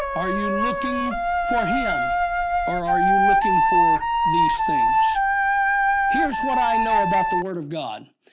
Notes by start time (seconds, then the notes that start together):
0.00 C#5
1.10 F5
2.87 G5
3.40 A5
3.99 A#5
4.57 A5
5.14 G5
6.31 A5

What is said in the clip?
Are you looking for Him or are you looking for these things? Here's what I know about the Word of God.